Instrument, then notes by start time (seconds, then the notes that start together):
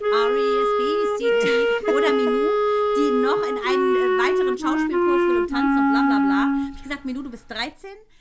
clarinet
0.00 G#4
1.20 A#4
1.81 G#4
3.63 F#4
4.58 D#4
4.89 F4
5.48 C#4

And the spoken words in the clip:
R-E-S-B-C-T oder Minou, die noch in einen äh, weiteren Schauspielkurs will und tanzen und bla bla bla. Hab ich gesagt, Minou, du bist 13